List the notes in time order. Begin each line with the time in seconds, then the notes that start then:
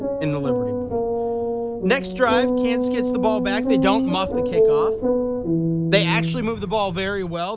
0.00 C#4
0.44 B3
0.90 A#3
1.80 F#3
2.28 B3
3.64 C4
4.07 C#4
4.31 B3
4.53 A3
5.02 B3
5.44 E3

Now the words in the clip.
in the Liberty Bowl. Next drive, Kansas gets the ball back. They don't muff the kickoff. They actually move the ball very well.